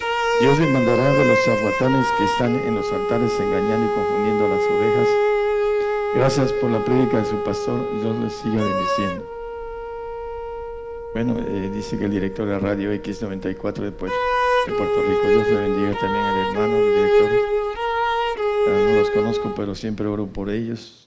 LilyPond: \new Staff \with { instrumentName = "violin" } { \time 4/4 \tempo 4 = 98 ais'4 c''2 ais'4 | gis'1~ | gis'1~ | gis'2 cis''4 ais'4~ |
ais'1~ | ais'2. b'4 | gis'2 ais'4 gis'4~ | gis'4 ais'4 gis'2 | }